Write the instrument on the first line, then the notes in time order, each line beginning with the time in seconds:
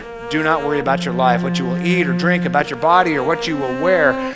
cello
0.00 A#3
0.85 F3
2.61 A#3
3.49 C4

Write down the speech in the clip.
do not worry about your life, what you will eat or drink, about your body or what you will wear.